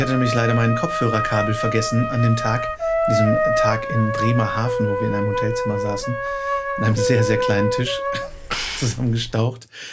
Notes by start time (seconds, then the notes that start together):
0.00 D#5
2.79 E5
3.25 D#5
3.70 C#5
4.63 B4
6.01 C#5
6.96 B4
7.84 C#5